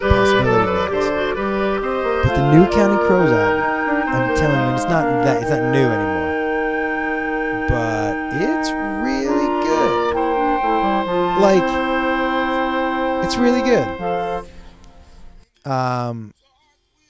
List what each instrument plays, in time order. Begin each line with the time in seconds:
0.00 bassoon G3, clarinet G4, oboe B4, flute D5
0.42 bassoon F#3, clarinet A4, oboe A4
0.66 oboe B4
0.88 bassoon D3, clarinet G4, oboe C5
1.14 clarinet F#4
1.35 bassoon G3, clarinet G4, oboe B4
1.81 bassoon C4, oboe C5, flute D#5
2.03 bassoon A#3
2.24 bassoon A3, clarinet F4, flute F5
2.68 bassoon A#3, oboe A#4, flute D5
3.15 bassoon D#3, clarinet D#4, flute G5
3.59 bassoon D#4
3.86 bassoon D4
4.06 bassoon C4, oboe C5
4.27 bassoon A#3
4.50 bassoon G#3, flute F5
4.94 bassoon A#3, clarinet D4, oboe A#4
5.40 bassoon D#3, clarinet D#4, flute G5
8.36 bassoon D#4
9.23 bassoon D4, clarinet F4, flute A#5
9.69 bassoon A#3, oboe D5
10.12 clarinet E4, oboe C5, flute G5
10.35 clarinet D4
10.61 bassoon A3, clarinet E4
10.81 bassoon G3
11.05 bassoon F3, clarinet F4, flute A5
11.50 bassoon C4, clarinet E4, flute G5
13.97 bassoon F3, clarinet A4, flute F5